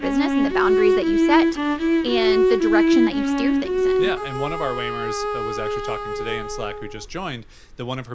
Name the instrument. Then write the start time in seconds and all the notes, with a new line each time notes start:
viola
0.00 C#4
0.50 F#4
1.02 E4
1.55 D4
1.79 E4
2.07 F#4
2.59 E4
3.10 C#4
3.64 F#4
4.16 G#4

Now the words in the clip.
business and the boundaries that you set and the direction that you steer things in. Yeah, and one of our Waymers uh, was actually talking today in Slack, who just joined, that one of her